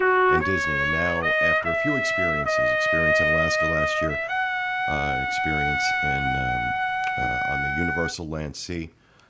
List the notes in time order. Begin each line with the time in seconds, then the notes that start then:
0.00 F#4
0.40 C#5
1.21 D#5
1.64 E5
2.45 D#5
4.08 E5
4.28 F#5